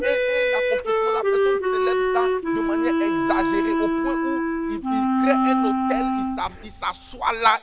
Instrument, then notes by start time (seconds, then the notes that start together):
clarinet
0.00 B4
0.84 A4
1.22 G4
1.60 F#4
2.42 E4
4.81 C4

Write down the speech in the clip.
un, accomplissement, la personne célèbre ça de manière exagérée, au point où il, il crée un hôtel, il s'assoit là,